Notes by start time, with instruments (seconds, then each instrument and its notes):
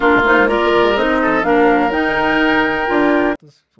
0.00 bassoon A#3, clarinet D4, oboe F4, flute A#4
0.24 clarinet D#4, flute C5
0.47 clarinet F4, oboe A#4, flute D5
0.95 bassoon C4, clarinet D#4, flute D#5
1.22 oboe A4
1.42 bassoon A#3, clarinet D4, oboe A#4, flute F5
1.91 bassoon D#4, clarinet D#4, flute G5
2.86 bassoon D4, clarinet F4